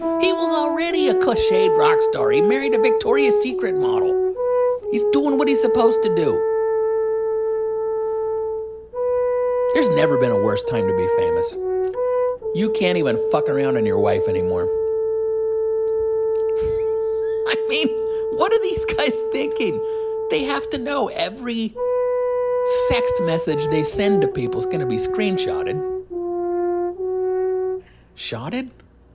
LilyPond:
\new Staff \with { instrumentName = "horn" } { \time 4/4 \tempo 4 = 69 e'4 fis'8 a'4 gis'8 a'8 gis'8 | fis'4 b'8 gis'8 a'2~ | a'2~ a'16 b'4.~ b'16~ | b'16 ais'4 fis'8 b'8 a'4.~ a'16~ |
a'1~ | a'1~ | a'4 b'2 a'8 g'8 | fis'2 f'4 fis'4 | }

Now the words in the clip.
He was already a cliched rock star. He married a Victoria's Secret model. He's doing what he's supposed to do. There's never been a worse time to be famous. You can't even fuck around on your wife anymore. I mean, what are these guys thinking? They have to know every sext message they send to people is going to be screenshotted. Shotted?